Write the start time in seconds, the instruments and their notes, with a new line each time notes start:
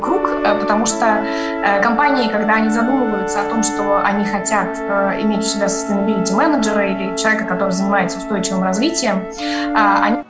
0.00 bassoon D4, clarinet F#4, oboe A4, flute D5
0.86 bassoon C#4, clarinet E4, flute E5
1.72 bassoon D4, clarinet D4, flute F#5
2.62 bassoon D3
4.36 bassoon A3, clarinet C#4, flute E5
9.35 bassoon D4, clarinet D4, flute F5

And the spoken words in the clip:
круг, э, потому что компании, когда они задумываются о том, что они хотят иметь у себя sustainability менеджера или человека, который занимается устойчивым развитием, а, они,